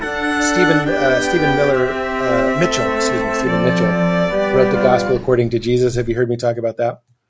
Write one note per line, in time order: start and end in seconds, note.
0.00 1.72 D4
0.00 0.87 D4
0.00 0.86 A4
0.00 0.86 F#5
0.86 1.73 B3
0.86 2.58 G4
0.86 1.71 G5
1.72 4.28 C4
1.72 2.59 C4
1.72 3.46 E5
2.59 3.44 A3
2.59 4.32 A4
3.44 4.30 F3
3.44 5.18 D5
4.28 5.17 G3
4.28 5.14 B3
4.28 4.73 G4
4.73 5.16 F4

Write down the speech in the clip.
Stephen uh, Stephen Miller uh, Mitchell, excuse me, Stephen Mitchell wrote the Gospel according to Jesus. Have you heard me talk about that?